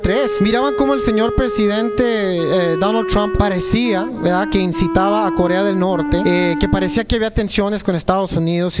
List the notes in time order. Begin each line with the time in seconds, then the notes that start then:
0.00 G#4
2.34 F#4
3.80 E4
4.12 D#4
4.70 E4
5.87 D4